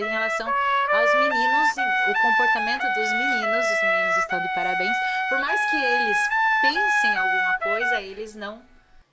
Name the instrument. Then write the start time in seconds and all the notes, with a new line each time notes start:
trumpet
0.00 E5
0.45 C#5
0.87 D5
1.30 A5
1.76 F#5
2.14 A5
2.57 G#5
2.79 F#5
3.42 E5
4.29 F#5
5.47 G#5
6.30 A5
6.73 G#5
7.15 F#5
7.60 E5
7.79 F#5